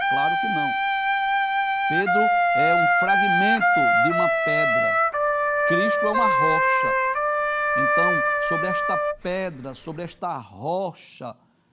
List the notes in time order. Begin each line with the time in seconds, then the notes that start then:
0.00 G5
2.06 F5
3.07 G5
3.60 F5
4.10 E5
5.13 D5
6.13 C5
7.14 D5